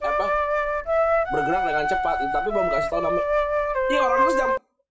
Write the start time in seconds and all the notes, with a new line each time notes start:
0.01 D5
0.85 E5
1.24 F#5
2.49 E5
2.91 D5
3.74 C5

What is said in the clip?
apa bergerak dengan cepat, tapi belum kasih tahu namanya. Iya orang itu sedang